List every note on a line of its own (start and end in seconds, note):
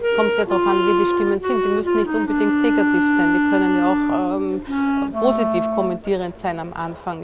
0.00 0.45 A#4
0.47 1.37 F4
1.40 1.83 F#4
1.83 2.05 F4
2.05 2.26 D#4
2.26 4.63 D4
4.67 5.10 C#4
5.10 6.00 A3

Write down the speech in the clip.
kommt ja darauf an, wie die Stimmen sind. Die müssen nicht unbedingt negativ sein, die können ja auch ähm, positiv kommentierend sein am Anfang.